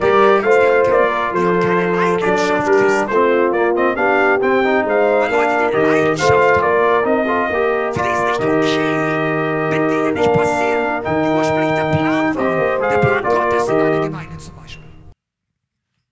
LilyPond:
<<
  \new Staff \with { instrumentName = "trumpet" } { \time 4/4 \tempo 4 = 136 d''4 f''4 d''4 c''4~ | c''4 d''4 ais'4 c''4 | d''8 dis''8 f''4 g''4 f''4~ | f''4 dis''4 f''4 d''4 |
dis''2 d''4 dis''4~ | dis''2. f''4~ | f''4 g''2. | dis''4 f''4 d''4 dis''4 | }
  \new Staff \with { instrumentName = "horn" } { \time 4/4 ais'4 c''4. ais'8 a'4~ | a'2 g'4 f'4~ | f'4 g'2 c''4 | ais'2 c''4 ais'4~ |
ais'8 a'8 ais'2.~ | ais'1~ | ais'1 | c''2 ais'2 | }
  \new Staff \with { instrumentName = "trombone" } { \time 4/4 g'4 f'2.~ | f'4 d'2 c'4 | ais8 c'8 d'4 c'8 dis'4. | d'4 g'4 f'2 |
dis'8 f'8 g'4 f'4 g'4~ | g'2. d'4~ | d'4 dis'2. | g'4 gis'8 g'8 f'4 g'4 | }
  \new Staff \with { instrumentName = "tuba" } { \time 4/4 g4 a4 ais4 f4~ | f4 fis4 g4 a4 | ais4 b4 c'4 gis4 | ais4 dis4 a4 ais4 |
c'4 ais2 dis4~ | dis2 dis'4 ais4~ | ais4 dis2 dis'4 | c'8 ais8 gis4 ais4 dis4 | }
>>